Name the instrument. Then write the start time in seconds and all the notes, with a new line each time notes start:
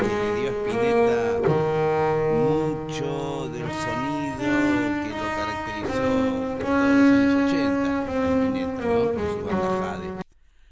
double bass
0.00 G#3
0.71 A#3
1.47 D#3
3.66 D#4
4.39 D4
5.10 D#4
5.87 C4
6.62 C#4
8.07 C4
8.80 A#3
9.17 G#3
9.50 F#3